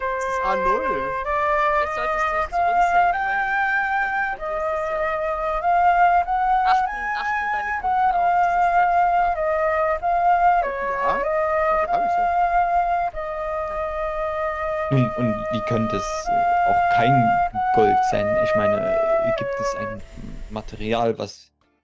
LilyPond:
\new Staff \with { instrumentName = "flute" } { \time 4/4 \tempo 4 = 96 c''2 d''4 dis''4 | f''4 g''2 dis''4~ | dis''4 f''4 fis''4 gis''4~ | gis''8 fis''8 f''2 dis''4 |
f''4 cis''4 dis''4 f''4~ | f''4 dis''2.~ | dis''2 f''2 | fis''4 dis''4 e''4 cis''4 | }